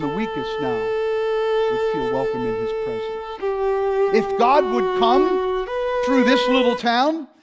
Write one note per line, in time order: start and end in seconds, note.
0.00 3.39 A4
3.40 4.53 G4
4.53 5.66 F#4
5.67 6.80 B4